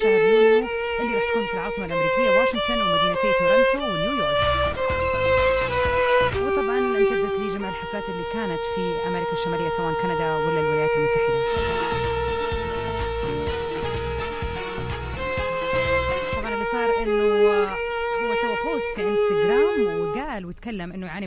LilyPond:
\new Staff \with { instrumentName = "violin" } { \time 4/4 \tempo 4 = 95 a'4 ais'2 c''4 | d''4 c''4 d''4. c''8~ | c''4 b'4 g'2 | ais'1~ |
ais'1~ | ais'1 | c''2 ais'4 gis'4 | ais'2 gis'2 | }